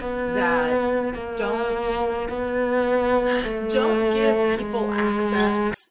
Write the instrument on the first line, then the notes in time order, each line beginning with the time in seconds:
cello
0.00 B3
1.13 A#3
2.29 B3
3.44 A3
4.58 G#3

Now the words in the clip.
that don't don't give people access